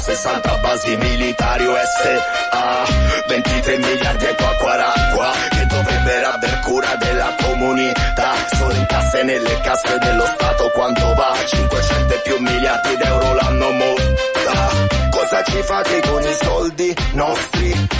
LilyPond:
\new Staff \with { instrumentName = "clarinet" } { \time 4/4 \tempo 4 = 116 dis''2. f''4~ | f''4 dis''2 cis''4 | dis''4 f''4 fis''2~ | fis''4 f''2.~ |
f''4 e''4 d''8 e''8 f''4 | d''4 e''4 d''2 | f''4 e''4 d''4 c''4 | d''4 e''4 d''2 | }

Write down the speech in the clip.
60 basi militari USA 23 miliardi e qua qua qua. Che dovrebbero aver cura della comunità. Solo in tasse nelle casse dello Stato quanto va 500 e più miliardi d'euro l'anno monta Cosa ci fate con i soldi nostri?